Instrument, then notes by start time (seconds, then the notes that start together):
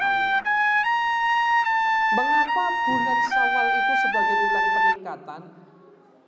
trumpet
0.00 G5
0.44 G#5
0.84 A#5
1.64 A5
2.47 A#5
3.30 G5
4.12 A5